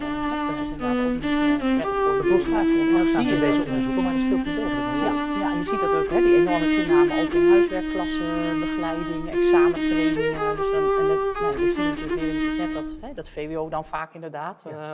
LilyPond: \new Staff \with { instrumentName = "viola" } { \time 4/4 \tempo 4 = 148 d'2 b4 d'4 | c'8 g'4 f'8 e'2 | d'4 c'2 d'4~ | d'2 g'4 f'4 |
dis'4 f'8 dis'8 f'4 dis'4~ | dis'2. f'4 | dis'4 ais'8 gis'8 g'2 | gis'8 f'8 d'8 dis'16 f'16 dis'2 | }